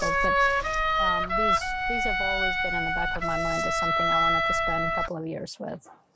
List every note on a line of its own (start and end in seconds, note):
0.00 0.63 C#5
0.63 1.26 D#5
1.29 1.60 E5
1.60 3.18 F#5
3.20 5.08 E5